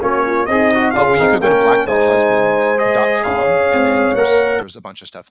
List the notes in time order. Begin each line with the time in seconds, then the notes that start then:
0.00 A#3 C#4 F#4 C#5
0.26 F4
0.45 C4 D#4 G#4 D#5
0.73 F#4
0.90 C#4 F4 G#4 F5
1.18 C4 D#4
1.39 A#3 C#4 A#4 G5
1.85 G#3 D#4 C5 G#5
2.77 G#4 D#5
3.23 C#4 C#5 F5
3.72 C4
4.14 A#3 A#4 F#5